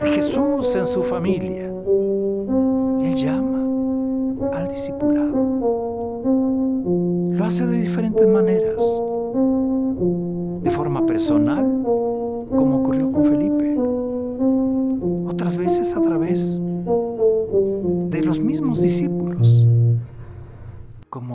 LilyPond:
\new Staff \with { instrumentName = "tuba" } { \time 4/4 \tempo 4 = 96 d'8 cis'8 b4 fis4 g4 | c'2. cis'4 | d'8 c'8 ais4 c'4 f4~ | f4 a4 ais4 c'4 |
f4 f'8 e'8 d'8 c'8 ais4 | c'4 d'4 b4 c'4 | f4 f'8 e'8 f4 ais8 a8 | g8 f8 dis4 f4 ais,4 | }